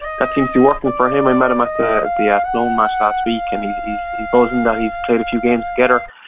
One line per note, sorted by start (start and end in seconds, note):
0.00 0.80 D#5
0.83 1.63 D5
1.63 2.03 D#5
2.03 2.44 F5
2.44 3.25 F#5
3.25 6.08 F5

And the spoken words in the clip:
that seems to be working for him. I met him at the the uh, loan match last week, and he's he's he's buzzing that he's played a few games together.